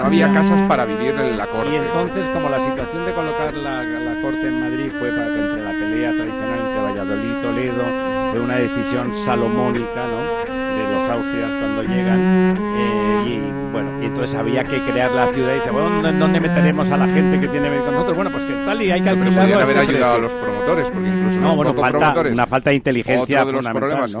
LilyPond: \new Staff \with { instrumentName = "cello" } { \time 4/4 \tempo 4 = 86 g4 a4 ais4 c'4 | ais4 dis'2 d'4 | dis'4 c'4 cis'4 c'4 | cis'4 gis4 ais4 c'4 |
cis'4 fis4 gis4 cis4~ | cis4 cis'8 b8 ais8 gis8 fis8 f8 | fis4 b4 cis'4 fis4 | gis8 ais8 b4 fis4 b,4 | }